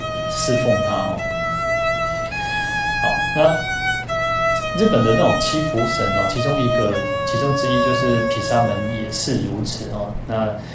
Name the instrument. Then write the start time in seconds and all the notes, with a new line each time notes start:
violin
0.00 D#5
1.18 E5
2.31 G#5
3.46 F#5
4.08 E5
4.60 D#5
5.76 E5
6.36 D#5
6.93 C#5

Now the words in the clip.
侍奉他哦。好，那日本的那种七福神哦，其中一个其中之一就是毗沙门也是如此哦。那